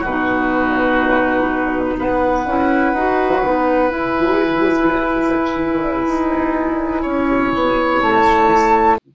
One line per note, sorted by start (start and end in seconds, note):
0.00 1.97 B2
0.00 1.94 F#4
0.00 1.98 B4
0.08 2.47 D#4
1.98 2.46 B3
1.98 7.02 B4
1.98 3.91 F#5
2.46 2.93 C#4
2.46 2.95 E4
2.93 3.41 D#4
2.93 3.43 F#4
3.43 3.91 B3
3.43 3.89 D#4
3.89 8.97 E4
3.89 6.07 E4
3.89 8.00 G#5
6.07 7.04 D#4
7.02 7.53 C#4
7.02 8.95 C#5
7.54 8.01 B3
8.00 8.98 A3
8.00 8.97 A5